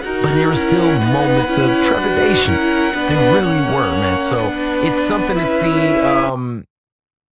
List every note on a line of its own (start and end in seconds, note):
0.00 0.53 D#4
0.00 0.52 F#4
0.00 0.98 A#4
0.00 5.32 F#5
0.52 1.01 C#4
0.52 1.00 E4
0.98 1.48 B3
0.98 1.47 D#4
0.98 2.44 B4
1.47 1.94 C#4
1.47 1.96 E4
1.94 2.43 D4
1.94 2.46 F#4
2.44 2.92 C#4
2.44 2.94 E4
2.44 2.93 A#4
2.93 3.42 B3
2.93 3.42 D4
2.93 3.42 B4
3.42 4.39 A#3
3.42 4.39 C#4
3.42 4.36 C#5
4.36 5.37 B3
4.36 5.32 D4
4.36 6.30 B4
5.32 6.29 E4
5.32 6.30 E5
5.39 6.30 C#4